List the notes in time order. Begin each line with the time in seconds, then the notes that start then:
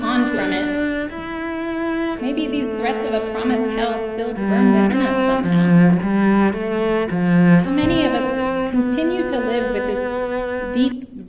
0.00 D4
1.10 E4
2.17 A3
4.36 G3
4.92 C4
5.43 F3
6.02 G3
6.53 A3
7.11 F3
7.64 C4
8.73 B3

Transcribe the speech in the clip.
on from it. Maybe these threats of a promised hell still burn within us somehow. How many of us continue to live with this deep